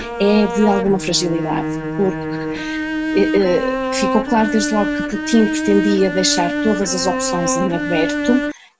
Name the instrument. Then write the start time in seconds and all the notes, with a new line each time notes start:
cello
0.00 A#3
0.87 D#3
2.56 D#4
3.43 C4
4.25 D4
5.12 D#4
5.97 D4
6.85 C4
7.70 D4